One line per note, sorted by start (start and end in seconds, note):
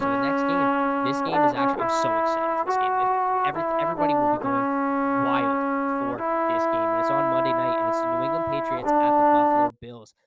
0.00 1.32 C#4
1.33 1.54 D4
1.54 1.76 C#4
1.78 2.66 E4
2.66 3.54 F#4
3.54 3.96 E4
3.96 4.40 D4
4.42 6.18 C#4
6.18 8.82 E4
8.85 9.70 D4